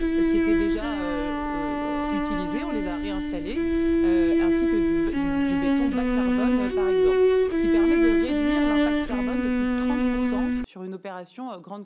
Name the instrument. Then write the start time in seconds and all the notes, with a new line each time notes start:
viola
0.00 E4
0.81 D4
3.55 E4
5.13 C#4
5.92 B3
6.69 F#4
7.51 E4
8.27 D4
9.10 B3